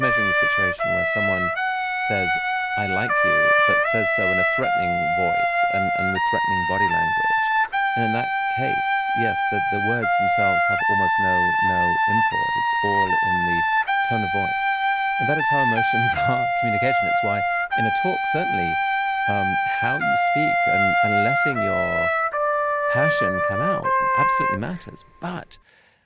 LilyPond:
\new Staff \with { instrumentName = "trumpet" } { \time 4/4 \tempo 4 = 78 d''4 e''4 fis''2 | d''4 e''4 f''2 | ais''4 a''4 g''2~ | g''4 f''4 a''2 |
ais''4 a''4 g''2 | a''8 g''8 f''2 g''4~ | g''2 f''2 | e''4 d''2 c''4 | }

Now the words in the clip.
measuring the situation where someone says I like you, but says so in a threatening voice and, and with threatening body language. And in that case, yes, the, the words themselves have almost no, no import. It's all in the tone of voice. And that is how emotions are communication. It's why in a talk, certainly, um, how you speak and, and letting your passion come out absolutely matters. But